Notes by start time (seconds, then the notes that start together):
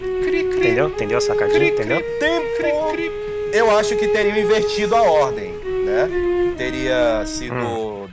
0.00 F#4
0.92 G#4
1.86 A#4
2.80 G#4
5.62 F#4
6.09 F4
6.55 D#4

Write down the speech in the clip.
Cri, cri, Entendeu? Entendeu a sacadinha? cri, Entendeu? cri, Tempo. cri, cri. Eu acho que teriam invertido a ordem, né? Teria sido Hum.